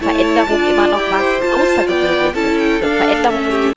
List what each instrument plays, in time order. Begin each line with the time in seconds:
0.00 cello A3, viola E4, violin C#5 A5
0.48 cello D4, viola F4, violin D5
0.95 cello E4, viola G4, violin G5
1.17 violin C5
1.39 viola F4, cello F4, violin A5
1.86 cello B3, violin D5 G5
2.33 cello C#4, viola E4, violin A4 A5
2.58 violin G5
2.81 cello D4, viola D4, violin F5
3.29 cello A3, viola C#4, violin E5
3.50 violin G4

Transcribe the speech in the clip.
Veränderung immer noch was Außergewöhnliches. Also Veränderung ist die